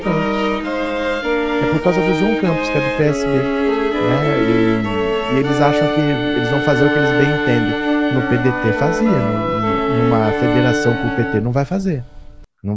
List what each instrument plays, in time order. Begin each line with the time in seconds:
0.00 bassoon G3, viola D#4, violin A#4, oboe D#5
0.61 bassoon G#3, violin C5, oboe F5
1.22 bassoon A#3, viola D4, violin A#4
1.82 bassoon D#3, viola D#4, oboe G5
2.43 bassoon G#3, violin C5, oboe G#5
3.02 viola C#4, bassoon C#4, violin G#4, oboe E5
3.65 bassoon A3
3.91 bassoon B3, viola D4
4.20 bassoon C#4, viola E4, violin A4
4.83 bassoon A3, viola A4, violin C#5
5.41 bassoon D4, violin D5, oboe F#5
6.03 viola D4, violin A4
6.64 bassoon D3
7.83 bassoon D4
8.13 bassoon C#4
8.42 bassoon B3, violin B4
8.73 bassoon A3
9.04 bassoon G3, oboe E5
9.32 bassoon E3
9.60 bassoon A3, viola C#4, violin A4
10.21 bassoon D3, viola D4, oboe F#5
10.84 viola C#4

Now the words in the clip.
Campos. É por causa do João Campos, que é do PSB. Né? E, e eles acham que eles vão fazer o que eles bem entendem. No PDT fazia, no, no, numa federação com o PT não vai fazer. Não